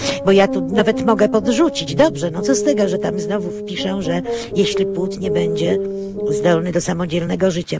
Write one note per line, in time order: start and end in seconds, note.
0.00 0.46 C#4
0.46 0.69 C4
0.72 0.91 A#3
0.91 1.39 C4
1.42 1.87 C#4
1.87 2.35 C#3
2.35 3.77 G#3
3.77 4.01 C#4
4.03 4.24 C4
4.24 4.48 A#3
4.51 4.71 G#3
4.71 5.19 G3
5.22 5.66 G#3
5.66 6.14 G3
6.16 6.63 G#3